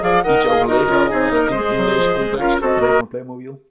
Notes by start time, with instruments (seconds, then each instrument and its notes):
0.00 bassoon F3, clarinet G#4, oboe D5, flute F5
0.22 bassoon D#3, clarinet A#4, oboe D#5, flute F#5
0.46 clarinet G#4, flute F5
0.66 bassoon D#4, clarinet F#4, oboe A#4, flute D#5
0.87 bassoon C#4, clarinet F4
1.08 bassoon C4, clarinet D#4, oboe G#4
1.30 bassoon A#3, oboe A#4
1.50 bassoon G#3, clarinet G#4, oboe C5
1.77 bassoon F#3
1.97 bassoon F3
2.19 bassoon G#3
2.36 bassoon C#4, clarinet F4, oboe A#4, flute F5
2.59 bassoon C4, clarinet F#4, oboe A4, flute D#5
2.79 bassoon A#3, oboe A#4